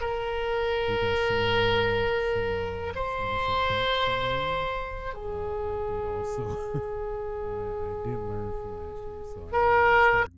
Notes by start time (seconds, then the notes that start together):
0.00 A#4
2.95 C5
5.14 G#4
9.52 A#4